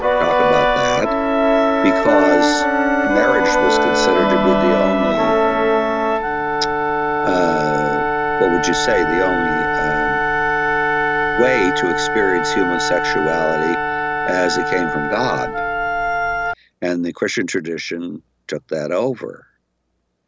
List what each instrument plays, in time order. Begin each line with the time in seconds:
0.00 bassoon B3, trombone F#4, oboe B4, clarinet D5
1.01 bassoon C#4, trombone E4, oboe A4, clarinet E5
2.02 trombone D4, bassoon D4, clarinet F#5
2.59 bassoon C#4
3.08 bassoon B3, oboe B4
3.62 bassoon A3
4.13 bassoon G3, clarinet E5
5.16 bassoon A3, trombone C#4, oboe A4
6.19 bassoon D3, trombone D4, clarinet F#5
15.52 clarinet F5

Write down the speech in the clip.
talk about that because marriage was considered to be the only, um, uh, what would you say, the only um, way to experience human sexuality as it came from God. And the Christian tradition took that over.